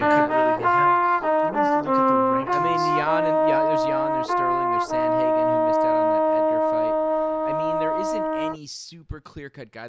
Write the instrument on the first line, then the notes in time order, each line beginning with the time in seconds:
trombone
0.00 D4
0.29 D#4
0.63 F4
1.22 D#4
1.53 D4
1.85 C4
2.45 F4
3.05 D#4
4.28 F4
4.88 D#4